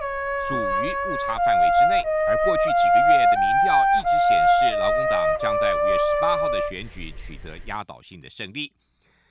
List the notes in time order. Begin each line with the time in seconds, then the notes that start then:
0.00 C#5
1.35 F5
2.03 D#5
2.67 F5
3.34 G5
4.03 F5
4.70 D#5
5.39 D5